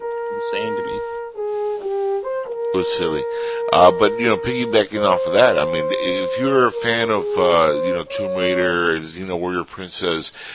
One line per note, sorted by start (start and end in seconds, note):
0.00 1.34 A#4
1.34 1.79 G#4
1.81 2.23 G4
2.23 2.45 C5
2.45 4.92 A#4
4.93 6.72 C5
6.72 7.12 A#4
7.12 7.57 G#4
7.58 8.02 C5
8.06 8.73 C#5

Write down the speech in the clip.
Insane to me. It was silly. Uh, but, you know, piggybacking off of that, I mean, if you're a fan of, uh, you know, Tomb Raider, Xena Warrior Princess,